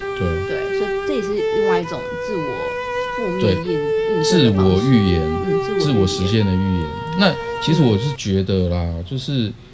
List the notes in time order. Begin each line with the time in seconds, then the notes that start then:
0.00 G4
1.37 A4
1.82 B4
3.66 A4
4.54 G4
6.38 A#4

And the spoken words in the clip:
对，对，所以这也是另外一种自我负面印印证自我预言，嗯自我自我实现的预言。那其实我是觉得啦，就是